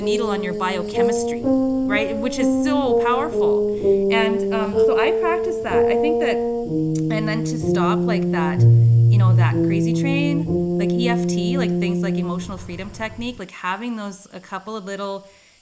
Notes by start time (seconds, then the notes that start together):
0.00 G#3
0.94 A#3
1.43 C4
1.90 C#4
2.39 C4
2.87 A#3
3.31 G#3
3.82 G3
4.72 A3
5.71 A#3
6.66 D#3
7.61 F3
8.56 A#2
9.51 E3
10.47 F3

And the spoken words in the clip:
needle on your biochemistry, right? Which is so powerful. And um, so I practice that. I think that, and then to stop like that, you know, that crazy train, like EFT, like things like emotional freedom technique, like having those a couple of little